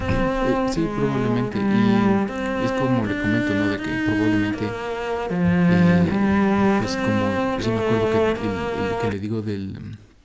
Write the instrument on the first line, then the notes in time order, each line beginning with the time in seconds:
cello
0.00 C4
0.75 G#3
1.53 G3
2.28 C4
3.05 D4
3.78 D#4
4.54 A#3
5.30 F3
6.10 G3
6.83 C4
7.62 A3
8.36 A#3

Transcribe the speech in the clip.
Eh, sí, probablemente. Y es como le comento, ¿no? De que probablemente, eh, pues como, sí me acuerdo que el, el que le digo del